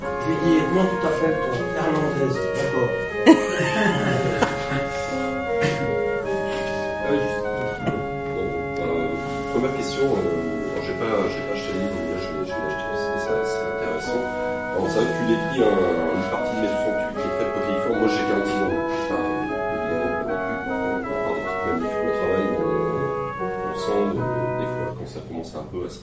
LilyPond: <<
  \new Staff \with { instrumentName = "trumpet" } { \time 4/4 \tempo 4 = 77 cis''2. dis''4~ | dis''4 f''2. | gis''4. fis''8 f''2~ | f''4 e''2. |
gis''4 fis''2 gis''4 | fis''2 e''4 fis''4 | gis''2 fis''4 e''4 | dis''4 cis''2 b'4 | }
  \new Staff \with { instrumentName = "horn" } { \time 4/4 gis'4 ais'8 c''8 cis''2 | c''4 cis''2.~ | cis''4 c''4 gis'2~ | gis'1 |
cis''2 b'2 | cis''4 dis''4 cis''4 b'4~ | b'4 e''4. ais'8 gis'8 ais'8 | b'2 ais'4 fis'4 | }
  \new Staff \with { instrumentName = "trombone" } { \time 4/4 f'2 gis'4 ais'4 | gis'2. ais'4 | dis'2 cis'2~ | cis'1 |
e'2 dis'4 e'4 | fis'8 e'8 dis'4 gis'4 fis'4 | e'8 fis'8 gis'4 cis'8 dis'8 e'8 fis'8 | gis'2 fis'8 e'8 dis'4 | }
  \new Staff \with { instrumentName = "tuba" } { \time 4/4 cis'8 c'8 ais4 f4 fis4 | gis4 cis4 cis'8 c'8 ais8 gis8 | g4 gis4 cis2~ | cis2. cis'4~ |
cis'8 gis8 a4 b4 e4 | ais4 b4 cis'4 dis'4 | e'8 dis'8 cis'8 b8 ais8 c'8 cis'4 | gis8 fis8 e8 cis8 fis4 b,4 | }
>>